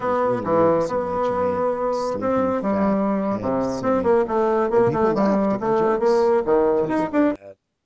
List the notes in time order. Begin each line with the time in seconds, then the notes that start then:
0.00 B3
0.44 E3
0.87 B3
2.20 C4
2.62 G3
3.41 C3
3.82 C4
4.03 A#3
4.27 A3
4.70 A#3
4.92 A3
5.14 G3
5.60 A3
5.99 A#3
6.45 D#3
6.87 D#4
7.12 D4